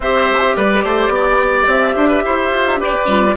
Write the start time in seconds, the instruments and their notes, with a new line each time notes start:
0.00 bassoon C4, clarinet G4, oboe C5, flute E5
0.55 bassoon G3, oboe B4, flute D5
0.83 bassoon A3, oboe C5
1.09 bassoon B3, oboe D5
1.66 bassoon C4, flute E5
1.95 bassoon D4, oboe C5
2.08 oboe B4
2.24 bassoon E4, oboe C5
2.50 bassoon F4
2.80 bassoon G4, oboe B4, flute D5
3.07 bassoon G3, clarinet F4